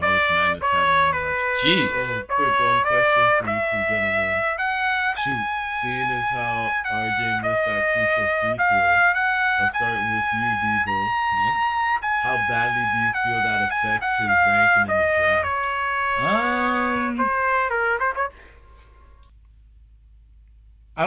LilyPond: \new Staff \with { instrumentName = "trumpet" } { \time 4/4 \tempo 4 = 105 d''4 cis''4 b'2 | cis''4 d''4 e''2 | fis''4 gis''2. | fis''4 dis''2 f''4 |
fis''4 gis''2 ais''4~ | ais''4 gis''2 fis''4 | gis''8 fis''8 f''4 dis''4 cis''4~ | cis''2 c''4 ais'8 c''16 cis''16 | }